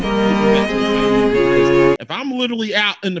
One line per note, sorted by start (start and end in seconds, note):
0.00 0.66 G3
0.00 0.67 A#3
0.00 0.67 A#4
0.00 1.30 D#5
0.66 1.32 G#3
0.66 1.32 C4
0.66 1.96 G#4
1.32 1.96 C#3
1.32 1.96 F4
1.32 1.96 C#5